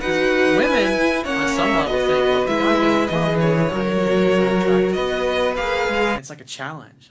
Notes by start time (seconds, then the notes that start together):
0.00 D#4 F#4 B4 F#5
0.61 E4 G#5
1.23 A#3 C#4 C#5 F#5
1.56 E5
1.84 B3 F#4 B4 D#5
2.46 G#3 E4 E5
3.06 E3 G#4 D#5
3.40 C#5
3.70 F#3 F#4 A#4
4.92 B3 B4 D#5
5.56 A#3 G#4 F5
5.88 G#3